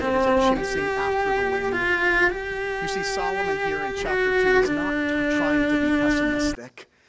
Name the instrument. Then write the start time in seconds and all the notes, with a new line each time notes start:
cello
0.00 C4
0.56 G4
1.72 F4
2.30 G4
4.06 F#4
4.65 D4